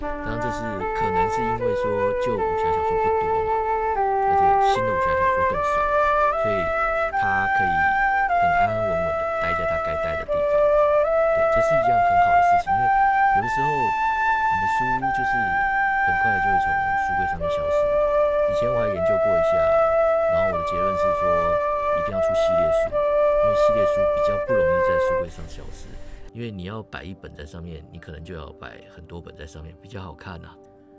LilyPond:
\new Staff \with { instrumentName = "flute" } { \time 4/4 \tempo 4 = 76 d'4 a'4 b'4 a'4~ | a'4 g'4 c''4 d''4 | e''4 g''4. f''8 e''4~ | e''4 d''4 e''4 f''4 |
g''4 a''2 g''4~ | g''2 d''2 | e''2 d''2 | e''4 d''2 c''4 | }